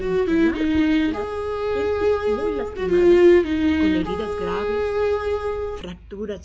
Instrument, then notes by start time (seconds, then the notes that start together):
viola
0.00 F#4
0.27 E4
0.54 D#4
1.13 G#4
2.76 F#4
2.89 F4
3.44 D#4
4.05 G#4